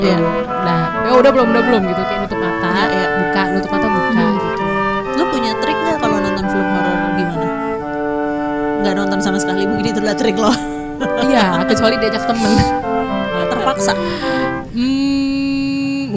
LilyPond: <<
  \new Staff \with { instrumentName = "flute" } { \time 4/4 \tempo 4 = 131 e'4 b'4 cis''4 d''8 fis''8 | e''4 cis''4 fis''2 | a''4 ais''2 a''4~ | a''2 g''2 |
e''4 fis''2.~ | fis''1 | d''4 e''4. f''8 g''4 | f''8 e''8 d''2 c''4 | }
  \new Staff \with { instrumentName = "oboe" } { \time 4/4 b4 e'2 a'4 | b'4 a'2. | d''4. c''8 d''4 dis''4 | c''4 d''8 c''8 b'2 |
a'1~ | a'1 | g'1 | c''2 b'4 g'4 | }
  \new Staff \with { instrumentName = "clarinet" } { \time 4/4 gis4 b4 a4 cis'4 | b4 e'4 d'2 | fis'4 g'2.~ | g'4 fis'4 d'2 |
cis'4 d'2.~ | d'1~ | d'4 c'2 d'4 | c'4 a'4 g'8 f'8 e'4 | }
  \new Staff \with { instrumentName = "bassoon" } { \time 4/4 e4 gis4 a4 fis4 | gis4 a4 d2 | d'8 c'8 b8 a8 g4 c'4 | a4 d'4 g2 |
a4 d2.~ | d1 | b4 c'2 b4 | a8 g8 f4 g4 c4 | }
>>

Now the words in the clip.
iya. belum udah ya udah belum udah belum gitu kayak nutup mata Iya, iya. buka nutup mata buka gitu. Lo punya trik nggak kalau nonton film horor gimana? Nggak nonton sama sekali mungkin itulah trik lo. iya kecuali diajak temen. Terpaksa. Hmm,